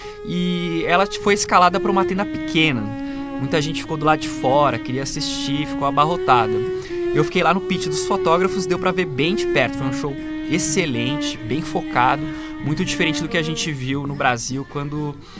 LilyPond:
\new Staff \with { instrumentName = "viola" } { \time 4/4 \tempo 4 = 140 gis'1 | f'4 dis'4 cis'2~ | cis'4 dis'2. | cis'2 fis'2 |
f'4 fis'2.~ | fis'4. f'4 cis'4 dis'8~ | dis'4. d'4 dis'4.~ | dis'2 d'4 ais4 | }